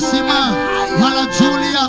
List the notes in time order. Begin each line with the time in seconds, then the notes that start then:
0.00 C4 E4 C5 G5
0.44 B3 D4 D5
0.66 G4
0.86 C4 E4 C5
1.27 F3 F4 A5
1.53 E4